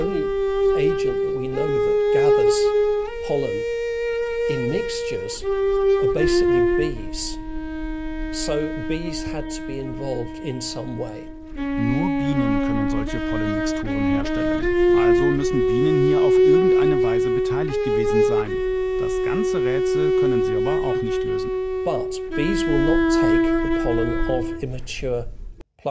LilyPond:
\new Staff \with { instrumentName = "viola" } { \time 4/4 \tempo 4 = 78 g'2 gis'2 | ais'2. g'4 | f'4 dis'2.~ | dis'2. cis'4~ |
cis'4 dis'4 cis'8 dis'8 f'4 | fis'2. gis'4 | fis'1~ | fis'4 e'2. | }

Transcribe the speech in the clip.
only agent that we know that gathers pollen in mixtures are basically bees. So bees had to be involved in some way. Nur Bienen können solche Pollenmixturen herstellen. Also müssen Bienen hier auf irgendeine Weise beteiligt gewesen sein. Das ganze Rätsel können sie aber auch nicht lösen. But bees will not take the pollen of immature